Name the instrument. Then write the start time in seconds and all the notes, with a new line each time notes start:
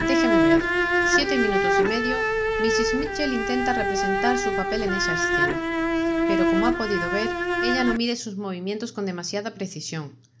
cello
0.00 E4
0.60 F4
1.22 G4
1.85 A4
3.06 G4
4.88 F4
5.51 E4
6.73 F4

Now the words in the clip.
déjeme ver. siete minutos y medio, Mrs. Mitchell intenta representar su papel en esa escena pero como ha podido ver, ella no mide sus movimientos con demasiada precisión,